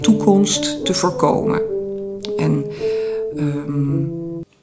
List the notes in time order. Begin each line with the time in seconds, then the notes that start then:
0.00 D3
0.52 D4
0.83 C#4
1.10 B3
1.41 A3
1.67 G3
2.21 G#3
2.79 A3
3.32 D3
3.88 E3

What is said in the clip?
toekomst te voorkomen. En um,